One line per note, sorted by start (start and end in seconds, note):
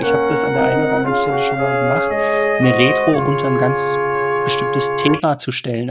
0.00 0.55 A#3
0.00 0.52 C#4
0.00 1.04 A#4
0.00 1.06 F#5
0.55 1.07 C4
0.55 1.03 D#4
1.03 2.09 C#4
1.03 1.29 F4
1.03 1.55 G#4
1.03 2.09 F5
1.31 1.57 F#4
1.58 2.61 G#4
1.58 2.61 C#5
2.09 3.13 G#3
2.09 3.13 D#5
2.61 3.13 F#4
2.61 3.14 C5
3.13 5.20 C#3
3.13 5.20 F4
3.13 5.20 G#4
3.13 5.20 C#5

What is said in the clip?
Ich habe das an der einen oder anderen Stelle schon mal gemacht. Eine Retro unter ein ganz bestimmtes Thema zu stellen.